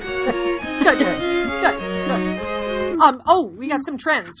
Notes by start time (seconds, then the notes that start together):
0.00 A#3 F#4 C#5 F#5
0.31 F4 A#5
0.58 C4 D#4 D#5 G#5
0.89 F#5
1.18 C#4 F4 F5
1.47 G#4 C#5
1.78 F#3 A#4 D#5
2.06 D#4
2.35 G#3 G#4 C5
2.66 F#4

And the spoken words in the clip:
good, okay. good, good. Um, oh, we got some trends.